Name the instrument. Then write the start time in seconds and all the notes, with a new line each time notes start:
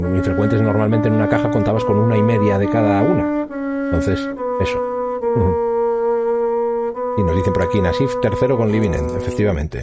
bassoon
0.00 C#4
0.89 D4
1.73 B3
2.60 D4
3.48 C#4
4.36 B3
5.20 A#3
6.93 B3
8.68 B2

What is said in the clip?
infrecuentes normalmente en una caja contabas con una y media de cada una. Entonces, eso. Y nos dicen por aquí, Nasif tercero con Living End, efectivamente,